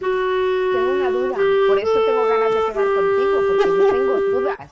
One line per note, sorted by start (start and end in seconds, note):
0.01 1.35 F#4
1.35 1.80 G4
1.81 2.72 A4
2.74 4.55 G4